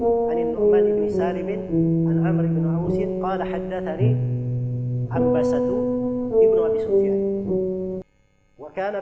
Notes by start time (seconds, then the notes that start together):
0.00 A#3
0.55 G#3
1.11 F#3
1.68 E3
2.86 F#3
3.99 B2
5.15 B3
6.30 A3
6.88 G3
7.47 F#3